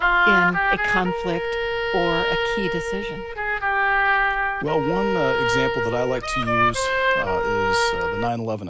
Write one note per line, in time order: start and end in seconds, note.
0.00 0.51 F4
0.53 0.76 G4
0.76 1.02 G#4
1.04 3.36 A#4
3.36 3.60 G#4
3.60 4.64 G4
4.66 6.21 A#4
6.21 6.46 D#5
6.46 6.72 D5
6.74 7.25 C5
7.25 8.29 A#4